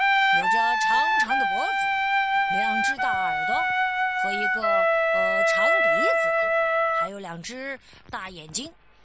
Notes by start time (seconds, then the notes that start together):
0.00 G5
0.42 A5
1.28 G5
2.97 F#5
4.61 E5